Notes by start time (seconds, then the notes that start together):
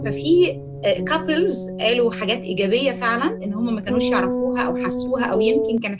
0.00 C#3
0.96 F#3
3.87 B3
5.32 A3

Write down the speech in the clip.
ففي couples قالوا حاجات إيجابية فعلا إن هم ما كانوش يعرفوها أو حسوها أو يمكن كانت